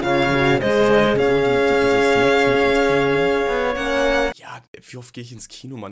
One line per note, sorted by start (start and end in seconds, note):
0.00 0.60 C#3
0.00 0.29 F4
0.00 0.59 C#5
0.00 0.60 F5
0.33 0.61 F#4
0.59 1.16 G#3
0.59 3.74 G#4
0.59 1.17 C5
0.59 1.18 D#5
1.16 3.46 C#4
1.16 4.32 C#5
1.16 3.75 F5
3.47 3.75 B3
3.74 4.32 A#3
3.74 4.32 C#4
3.74 4.32 F#5